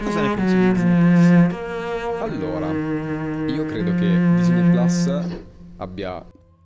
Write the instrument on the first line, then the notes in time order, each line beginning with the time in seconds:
cello
0.00 G#3
0.37 F#3
0.76 F3
1.50 A#3
2.28 D#3
3.78 F3